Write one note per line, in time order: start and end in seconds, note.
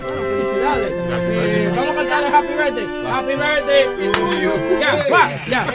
0.00 0.90 C4
0.00 0.89 G4
0.00 2.65 C5
0.00 0.88 E5
0.89 1.78 F3
0.89 3.54 F4
0.89 3.53 A5
1.78 2.22 F4
2.22 2.66 E4
2.66 3.10 D4
2.66 3.98 D5
3.13 3.53 C4
3.53 3.98 B3
3.53 4.00 G4
3.53 4.84 G5
3.99 4.42 G3
3.99 4.44 F4
3.99 4.41 B4
4.41 4.84 A3
4.41 4.84 E4
4.41 4.84 C5